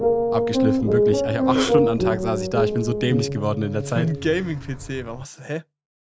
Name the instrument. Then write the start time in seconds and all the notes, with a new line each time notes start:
tuba
0.00 A#3
0.54 C4
0.86 G#3
1.11 C#4
1.38 C4
1.68 A#3
1.99 F#3
2.53 G#3
3.08 C#3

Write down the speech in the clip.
abgeschliffen. Wirklich, ich habe acht Stunden am Tag saß ich da. Ich bin so dämlich geworden in der Zeit. Ein Gaming-PC. Warum hast du, hä?